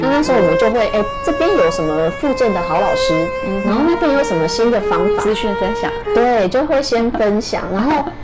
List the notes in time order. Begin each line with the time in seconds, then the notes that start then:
0.00 A#4
0.23 C5
0.74 C#5
2.23 C5
3.75 A#4
4.79 G#4
5.31 A#4
6.03 G#4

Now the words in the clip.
那那时候我们就会，哎，这边有什么附件的好老师，嗯然后那边有什么新的方法，资讯分享，对，就会先分享，然后